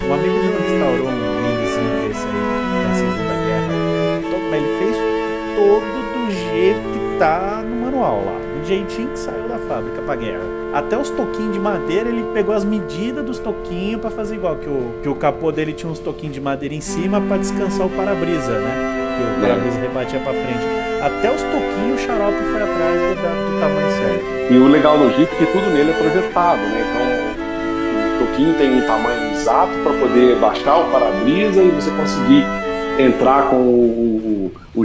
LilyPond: <<
  \new Staff \with { instrumentName = "violin" } { \time 4/4 \tempo 4 = 57 cis''4 d''4 e''4. d''8 | cis''2. d''4~ | d''1~ | d''1~ |
d''4 e''2 f''4~ | f''4 e''4 d''4 e''4 | fis''4 g''4 e''4 fis''4 | e''4 d''4 e''2 | }
  \new Staff \with { instrumentName = "violin" } { \time 4/4 a'8 gis'8 fis'4 b'4 a'8 gis'8 | a'4. ais'8 a'8 g'8 f'4~ | f'1~ | f'1 |
g'2. a'4 | g'4. c''8 b'4 c''4~ | c''4 b'4 a'2~ | a'8 g'8 fis'4 b'4 a'8 g'8 | }
  \new Staff \with { instrumentName = "viola" } { \time 4/4 fis'8 e'8 d'8 cis'8 b4 e'4~ | e'2 a2~ | a1~ | a1 |
b4 c'2. | d'4 e'8 f'8 g'2 | a'4 d'4 e'4 d'4 | cis'4 d'2 cis'4 | }
  \new Staff \with { instrumentName = "cello" } { \time 4/4 fis4 b8 a8 gis8 fis8 e4 | a2 a,4 d4~ | d1~ | d1 |
g4 c'4 b4 a4 | b4 c'4 g4 c'4 | b16 a8. b4 cis'4 d'4 | a4 b8 a8 g4 a4 | }
>>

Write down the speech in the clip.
Um amigo meu restaurou um Williezinho desse aí da Segunda Guerra. Todo, mas ele fez todo do jeito que tá no manual lá. Do jeitinho que saiu da fábrica pra guerra. Até os toquinhos de madeira, ele pegou as medidas dos toquinhos pra fazer igual. Que o, que o capô dele tinha uns toquinhos de madeira em cima pra descansar o para-brisa, né? Que o para-brisa rebatia pra frente. Até os toquinhos, o xarope foi atrás do, da- do tamanho certo. E o legal do Jeep é que tudo nele é projetado, né? Então o, o toquinho tem um tamanho exato para poder baixar o para-brisa e você conseguir entrar com o, o